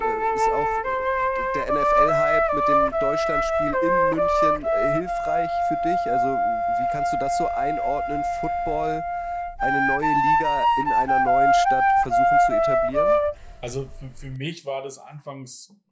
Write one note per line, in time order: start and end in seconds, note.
0.00 0.83 A4
0.83 1.67 C5
1.67 2.07 D5
2.07 2.48 E5
2.48 2.90 D5
2.91 3.72 E5
3.72 4.14 C5
4.16 4.58 D5
4.62 5.00 E5
5.00 9.58 F5
9.58 10.00 G5
10.01 10.42 A5
10.42 10.84 A#5
10.84 11.05 A5
11.07 11.25 G5
11.25 11.64 F5
11.64 12.06 G5
12.10 12.50 F5
12.50 12.91 E5
12.93 13.35 D5